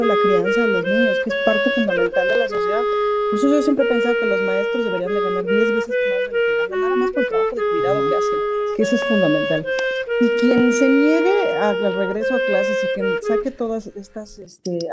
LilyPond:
\new Staff \with { instrumentName = "clarinet" } { \time 4/4 \tempo 4 = 143 gis'4 ais'4 c''4 cis''4~ | cis''8 c''16 ais'16 c''4 gis'2~ | gis'4 ais'2. | gis'4 ais'4 b'4 ais'4 |
fis'4 b'8 a'8 gis'2~ | gis'4 cis''2 c''4 | ais'1~ | ais'4 c''2 ais'8 gis'8 | }